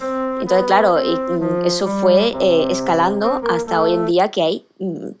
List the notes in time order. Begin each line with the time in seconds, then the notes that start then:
0.00 C4
0.46 B3
0.93 C4
1.39 F3
1.83 G3
2.31 C3
3.21 C4
3.41 A#3
3.66 A3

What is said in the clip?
Entonces, claro, y, mm, eso fue eh, escalando hasta hoy en día que hay mm,